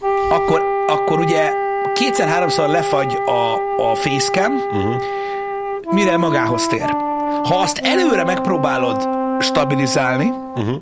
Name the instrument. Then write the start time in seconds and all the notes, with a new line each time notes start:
saxophone
0.00 G4
5.82 E4
6.77 D4
7.77 C4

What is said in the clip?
akkor, akkor ugye kétszer-háromszor lefagy a, a facecam, uh-huh. mire magához tér. Ha azt előre megpróbálod stabilizálni, uh-huh.